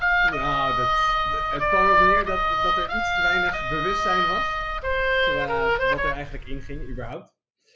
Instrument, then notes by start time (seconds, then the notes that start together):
oboe
0.00 F5
0.31 D#5
1.59 D5
2.25 D#5
2.88 F5
3.52 D#5
4.83 C5
5.48 A#4
5.79 C5
5.97 C#5